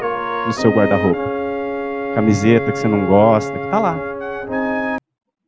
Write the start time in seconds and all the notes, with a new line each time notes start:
0.00 A#3 F4 A#4 C#5
0.56 C4 D#4 G#4 D#5
1.12 C#4 F5
2.26 C#3
3.92 C#4
4.19 F#5
4.47 C4 D#4 G#5